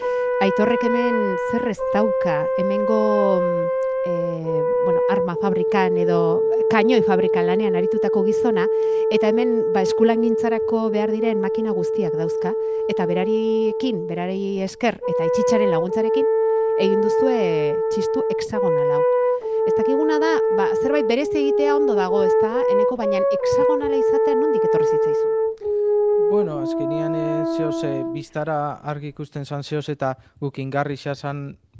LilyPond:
\new Staff \with { instrumentName = "horn" } { \time 4/4 \tempo 4 = 68 b'2 c''2~ | c''4 b'4 a'2~ | a'1~ | a'1~ |
a'4 b'4 a'2~ | a'4 b'4 a'2 | gis'4 a'8 b'8 cis''8 b'8 a'4~ | a'4 gis'4 e'2 | }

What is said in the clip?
Aitorrek hemen zer ez dauka, hemengo mm, e, bueno, arma fabrikan edo kainoi fabrikan lanean aritutako gizona, eta hemen ba, eskulangintzarako behar diren makina guztiak dauzka, eta berariekin, berari esker eta itxitzaren laguntzarekin, egin duzue txistu hexagonal. Ez dakiguna da, ba, zerbait berez egitea ondo dago, ez da, eneko, baina hexagonala izatea nondik etorri zitzaizun? Bueno, azkenian e, zehoz, e, biztara argi ikusten zan zehoz eta guk ingarri zan